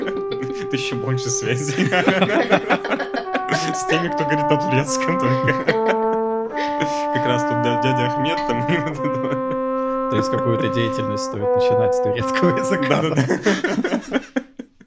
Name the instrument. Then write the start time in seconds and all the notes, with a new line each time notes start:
trombone
0.00 G4
3.24 F#4
4.06 D4
4.84 C4
5.68 A3
6.50 D4
8.94 C4
11.37 B3
12.17 C4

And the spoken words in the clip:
еще больше связей. С теми, кто говорит на турецком только. Как раз тут дядя Ахмед там и вот это. То есть какую-то деятельность стоит начинать с турецкого языка.